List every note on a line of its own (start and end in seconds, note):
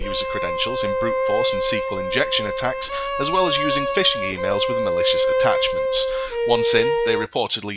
0.02 2.88 C5
2.88 4.33 C#5
4.36 6.29 C5
6.29 7.26 A#4